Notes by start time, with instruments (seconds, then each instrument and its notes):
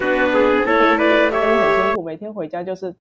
0.00 cello B3, viola D4, trumpet F#4, clarinet B4
0.34 trumpet G#4
0.66 cello A3, viola E4, trumpet A4, clarinet C#5
0.98 trumpet B4, clarinet D5
1.30 viola G4, trumpet C#5, clarinet E5